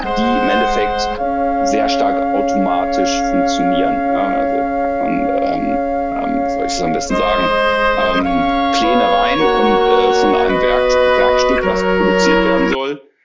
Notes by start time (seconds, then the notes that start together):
0.00 G#3 G#4 C5 F#5
1.17 C#4 C#5 F5
7.09 G#3 C5 D#5
8.22 C#4 C#5 F5
8.81 B3
9.37 A#3 F#4 F#5
10.48 B3 B4 D#5
11.62 F#3 A#4 C#5
12.20 E4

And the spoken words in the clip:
die im Endeffekt sehr stark automatisch funktionieren. Ja, also packt man, ähm, ähm, wie soll ich das am besten sagen, ähm, Pläne rein und äh, von einem Werk, Werkstück, was produziert werden soll,